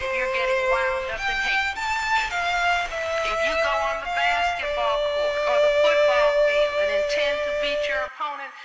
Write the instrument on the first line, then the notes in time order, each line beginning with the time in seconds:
violin
0.00 C5
1.17 G5
1.75 A5
2.30 F5
2.90 E5
4.04 F5
4.62 D5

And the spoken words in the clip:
if you're getting wound up in hate. If you go on the basketball court or the football field and intend to beat your opponent,